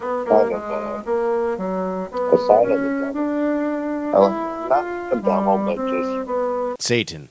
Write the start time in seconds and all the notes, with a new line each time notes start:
0.00 B3
0.25 A#3
0.51 G#3
1.05 A#3
1.57 F#3
2.11 B3
2.61 C#4
3.13 D4
4.19 E4
4.71 F4
5.22 G3
5.75 C4
6.26 B3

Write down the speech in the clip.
kind of a, a sign of the devil. Uh, Not the devil, but just Satan.